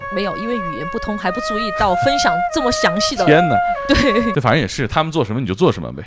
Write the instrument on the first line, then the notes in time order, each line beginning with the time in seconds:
flute
0.00 C#5
1.24 D#5
1.88 F5
2.49 D#5
3.15 F5
3.74 C#5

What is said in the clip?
没有，因为语言不通，还不注意到分享这么详细的。天哪！对这反正也是，他们做什么你就做什么呗。